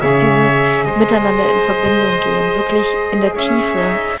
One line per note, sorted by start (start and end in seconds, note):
0.00 0.85 C#3
0.00 4.17 G#4
0.00 0.84 C#5
0.00 0.84 E5
0.84 3.35 G#3
0.84 3.34 C5
0.84 3.34 D#5
3.34 3.76 C#4
3.34 4.18 C#5
3.34 4.18 E5
3.76 4.18 D#4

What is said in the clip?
ist dieses Miteinander in Verbindung gehen, wirklich in der Tiefe